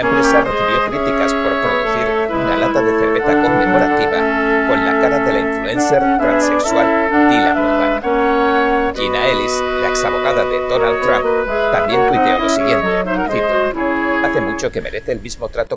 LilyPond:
<<
  \new Staff \with { instrumentName = "flute" } { \time 4/4 \tempo 4 = 131 cis''4 dis''4 e''2~ | e''2 cis''4 fis''4~ | fis''4 e''2.~ | e''8 fis''4 e''8 d''8 e''4 fis''8~ |
fis''8 e''4 fis''2 dis''8~ | dis''1~ | dis''4 e''4 fis''4 e''4 | dis''8 e''16 fis''16 dis''4 cis''2 | }
  \new Staff \with { instrumentName = "oboe" } { \time 4/4 gis'8 g'8 c''4 cis''2~ | cis''4 b'4 a'2~ | a'1~ | a'4. gis'4 a'4.~ |
a'8 b'4 cis''2 b'8~ | b'2.~ b'8 cis''8~ | cis''8 b'4. cis''8 dis''4 cis''8~ | cis''8 c''16 ais'16 c''4 gis'2 | }
  \new Staff \with { instrumentName = "clarinet" } { \time 4/4 cis'4 gis'2. | a'4 e'2 d'4~ | d'4 cis'2.~ | cis'8 d'8 cis'8 d'4 e'4 d'8~ |
d'4. cis'2 fis'8~ | fis'1~ | fis'4 gis'4 fis'8 dis'8 e'8 gis'8 | a'8 dis'8 gis'8 fis'8 e'2 | }
  \new Staff \with { instrumentName = "bassoon" } { \time 4/4 ais4 gis4 cis'4. b8 | a4 gis4 a4 d8 e8 | fis8 d8 a2.~ | a8 d'8 cis'8 b4 cis'4 d'8~ |
d'8 gis4 ais2 b8~ | b2.~ b8 ais8 | b8 ais8 gis4 ais8 c'8 cis'4 | fis4 gis4 cis2 | }
>>